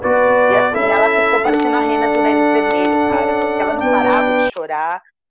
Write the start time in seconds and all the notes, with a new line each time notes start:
0.00 B3 F#4 B4 D5
0.71 C#4 E4 A4 E5
1.44 D4 F#5
3.10 C#4
3.80 B3 B4 G5